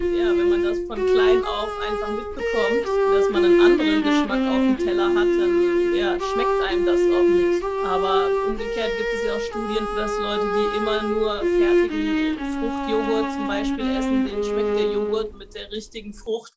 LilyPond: \new Staff \with { instrumentName = "viola" } { \time 4/4 \tempo 4 = 126 f'2 fis'4 gis'4~ | gis'4 ais'4 g'4 f'4 | dis'8 d'8 c'4 f'2~ | f'4 g'4 f'2 |
g'2 ais'2 | gis'1 | f'4 dis'4 cis'2~ | cis'4 c'4 gis2 | }